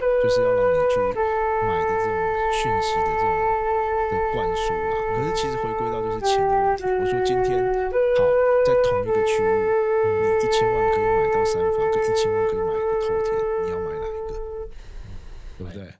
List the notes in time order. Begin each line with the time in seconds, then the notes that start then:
0.00 B4
1.15 A4
6.21 G4
6.79 F#4
7.92 B4
9.04 A4